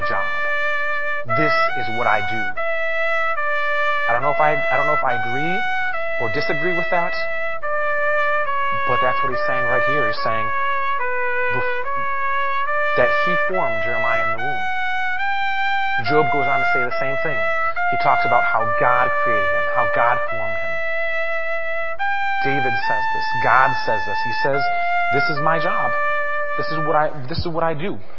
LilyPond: \new Staff \with { instrumentName = "trumpet" } { \time 4/4 \tempo 4 = 71 d''4. e''8 fis''4 e''4 | d''4 e''4 fis''4 e''4~ | e''4 d''4 cis''4 d''4 | cis''4 b'4 cis''4 d''4 |
e''4 fis''4 g''4 f''4 | e''4 f''4 d''2 | e''2 g''4 a''4~ | a''4 f''4 d''2 | }